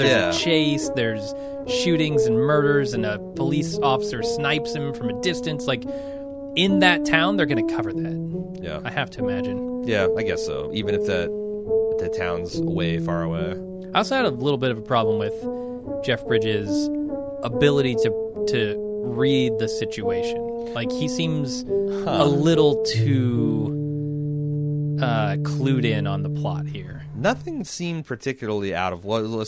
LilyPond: \new Staff \with { instrumentName = "tuba" } { \time 4/4 \tempo 4 = 72 e'8 dis'8 cis'4 b8 a8 gis8 fis8 | e8 gis8 ais4 b4 cis'4 | d'4 e'8 e8 fis4 b4 | a4 gis4 a4 e4 |
fis4 gis4 a8 b8 cis'8 a8 | d'8 cis'8 b8 a8 gis4 a4 | ais4 b4 g8 e8 a8 a,8 | d1 | }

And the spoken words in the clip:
There's yeah. a chase. There's shootings and murders, and a police officer snipes him from a distance. Like in that town, they're going to cover that. Yeah, I have to imagine. yeah, I guess so. Even if that the town's away, far away. I also had a little bit of a problem with Jeff Bridges' ability to to read the situation. Like he seems a little too uh, clued in on the plot here. Nothing seemed particularly out of what.